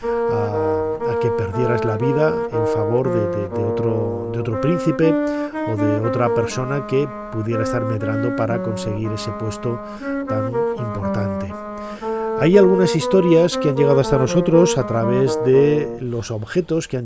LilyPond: \new Staff \with { instrumentName = "bassoon" } { \time 4/4 \tempo 4 = 120 ais4 dis4 ais4 a4 | ais4 dis4 f4 ais,4~ | ais,4 c'4 d'4 dis'8 d'8 | c'8 ais8 gis2 c'4 |
cis'4 fis4 gis2 | cis'8 c'8 ais8 gis8 g4 gis4 | a4 ais4 b4 c'8 ais8 | a8 f8 ais8 gis8 g8 dis8 ais,4 | }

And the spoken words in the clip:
a, que perdieras la vida en favor de, otro, de otro príncipe o de otra persona que pudiera estar medrando para conseguir ese puesto tan importante. Hay algunas historias que han llegado hasta nosotros a través de los objetos que han